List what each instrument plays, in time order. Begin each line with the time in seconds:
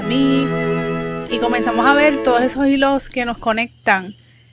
0.00 cello E3, viola B3, violin G#4 E5
1.28 cello A3, viola E4, violin A4 C#5